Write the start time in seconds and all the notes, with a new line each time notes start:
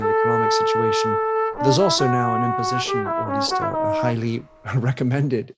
0.00 A4
1.57 D4
1.78 E4
1.98 F#4
2.87 G4
3.06 E4
3.27 C#4
3.50 F#4
3.62 E4
3.72 D#4